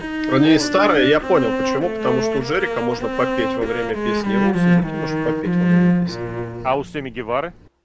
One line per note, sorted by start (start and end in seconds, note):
0.00 0.59 D#4
0.59 1.20 D4
1.22 1.82 C4
1.82 2.41 A3
2.41 3.00 A#3
3.00 3.61 C4
3.63 3.94 A#3
3.94 4.24 G#3
4.24 4.54 G3
4.54 4.82 F3
4.82 5.43 D#3
5.46 6.06 F3
6.07 6.68 A#2